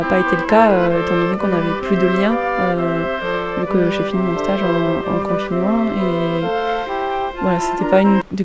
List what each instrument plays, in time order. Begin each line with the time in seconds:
0.00 bassoon C4, clarinet E4, oboe G4, flute C5
0.23 bassoon B3
0.46 bassoon A3, oboe A4
0.68 oboe B4
0.89 bassoon F3, clarinet A4, oboe C5, flute D5
1.38 bassoon G3, clarinet G4, oboe B4
1.79 bassoon C4, oboe C5, flute E5
2.27 bassoon B3, oboe D5, flute F5
2.75 bassoon C4, oboe C5, flute E5
3.20 bassoon F3, clarinet A4, flute D5
3.65 bassoon G3, clarinet G4, oboe B4
4.11 bassoon C3, oboe C5, flute E5
4.33 bassoon D3
4.59 bassoon E3
4.83 bassoon F3
5.02 bassoon G3, flute D5
5.27 oboe B4
5.48 bassoon C4, oboe C5, flute E5
5.97 bassoon B3
6.40 bassoon A3, clarinet A4, flute F5
6.86 bassoon E4, clarinet G4, flute G5
7.33 clarinet F4, bassoon F4, flute A5
7.57 bassoon E4
7.77 bassoon D4, oboe A#4, flute A#5
8.03 bassoon C4, clarinet E4, oboe C5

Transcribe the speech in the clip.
n'a pas été le cas, étant donné qu'on n'avait plus de lien, vu que j'ai fini mon stage en, en confinement. Et voilà, c'était pas des